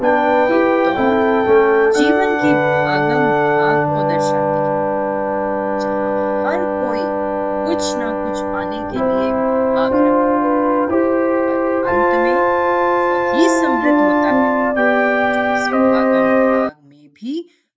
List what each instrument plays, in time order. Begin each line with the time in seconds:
0.00 tuba B3, trombone D4, horn B4, trumpet G5
0.48 tuba E4, trombone G4
0.94 tuba C4, trombone E4, horn A4
1.45 tuba A3, trombone C#4
1.93 trombone D4, tuba D4, trumpet F#5
2.40 tuba D3, horn B4
2.91 horn A4
3.86 tuba G3, horn B4, trumpet G5
8.93 tuba C4, trombone E4, horn C5
9.90 tuba D4, trombone F4
10.42 horn B4
10.88 tuba E4, trombone G4, horn C5
11.84 trombone F4, tuba F4, trumpet A5
13.34 tuba E4
13.80 tuba D4, horn D5
14.29 tuba C4
14.76 tuba B3, trombone G4, trumpet G5
15.70 tuba C4, horn C5, trumpet D#5